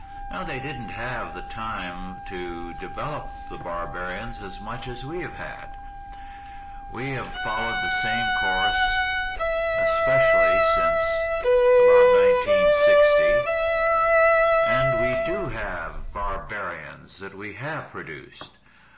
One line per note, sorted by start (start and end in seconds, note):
0.00 7.33 G5
7.33 9.37 F#5
9.39 11.42 E5
11.44 12.45 B4
12.46 13.46 D5
13.46 15.49 E5